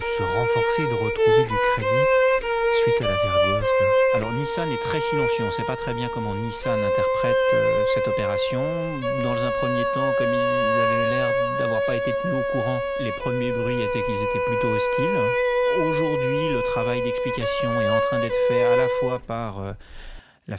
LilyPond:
\new Staff \with { instrumentName = "violin" } { \time 4/4 \tempo 4 = 100 ais'2 a'8 b'8 c''4 | ais'4 d''4 c''4 ais'4~ | ais'2. c''4~ | c''2. cis''4~ |
cis''1~ | cis''2 b'2~ | b'1~ | b'4 cis''4. b'4. | }